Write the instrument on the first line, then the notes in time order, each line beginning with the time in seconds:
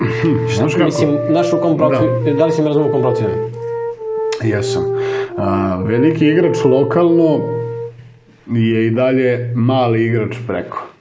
horn
0.00 A4
0.90 D5
1.77 C5
2.21 A#4
2.63 A4
3.52 A#4
3.97 A4
4.42 G4
5.29 F4
5.76 A#4
6.17 A4
7.05 A#4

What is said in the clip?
Znaš kako? Mislim, znaš u kom pravcu, da. da li si me razumio u kom pravcu Jesam. A, veliki igrač lokalno je i dalje mali igrač preko.